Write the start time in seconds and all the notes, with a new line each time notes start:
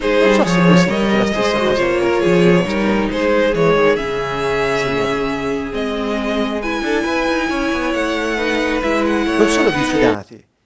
0.00 G#3 D#4 G#4 C5
0.23 G3
0.41 F3 G#4 C#5
0.87 G3 A#4 D#5
1.33 G#3 G#4 C5
1.57 F#4
1.75 A#3 F4 C#5
2.00 A#4
2.20 F3 G#4
2.64 G3 D#4 A#4
3.10 G#3 G#4 C5
3.53 E3 G#3 C#5
3.75 D#3
3.95 C#3 C#4 E5
5.71 G#3 C4 D#5
6.61 E4 B4 G#5
6.81 D4 A4
7.03 E4 B4
7.28 D#4
7.49 C#4 C#5
7.72 B3
7.93 A3 F#5
8.37 D#4 B4
8.82 G#3 E4 E5
9.05 F#5
9.26 A3 C#5
9.70 B3 D#4 B4
9.93 A4